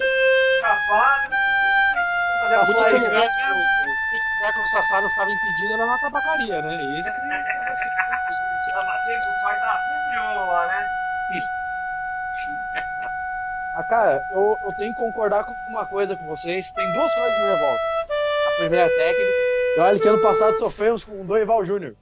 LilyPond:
\new Staff \with { instrumentName = "clarinet" } { \time 4/4 \tempo 4 = 93 c''4 gis''4 g''4 f''4~ | f''4 g''4 a''2~ | a''4. g''8 fis''2~ | fis''1~ |
fis''1~ | fis''1~ | fis''2 e''2 | d''4 b'2 a'4 | }